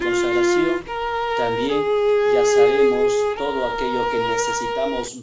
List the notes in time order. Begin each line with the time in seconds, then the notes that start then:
0.00 F4
0.86 A#4
1.69 G#4
3.36 A#4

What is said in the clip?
consagración. También ya sabemos todo aquello que necesitamos